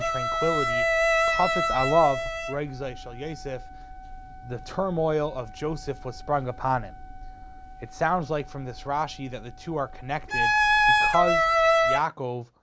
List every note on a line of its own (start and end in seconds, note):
0.00 2.57 E5
2.57 10.28 F#5
10.30 11.13 G#5
11.13 11.99 E5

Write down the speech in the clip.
tranquility. Kafetz Alav, Regzai Shal Yosef, the turmoil of Joseph was sprung upon him. It sounds like from this Rashi that the two are connected because Yaakov,